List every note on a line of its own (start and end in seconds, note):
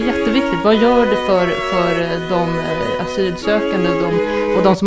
0.00 0.66 C#4
0.00 0.68 E4
0.00 0.33 G#4
0.00 0.68 C#5
0.34 0.68 A#4
0.68 1.36 B3
0.68 3.41 F#4
0.68 1.33 B4
0.68 1.37 D#5
1.33 2.05 A#3
1.33 2.01 C#5
1.33 2.03 E5
2.03 3.41 B3
2.03 3.42 B4
2.03 3.39 D#5
3.41 4.09 C#4
3.41 4.08 E4
3.41 4.75 G#4
3.41 4.10 C#5
4.08 4.75 G#3
4.08 4.75 D#4
4.08 4.75 B4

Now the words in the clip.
jätteviktigt, vad gör det för, för eh, de eh, asylsökande och de, och de som